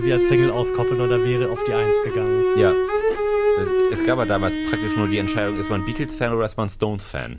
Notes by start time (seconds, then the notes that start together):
0.00 F4
0.53 F#4
1.55 G#4
2.09 F#4
2.88 G#4
3.00 A4
3.14 G#4
3.66 F#4
3.95 E4
4.17 D#4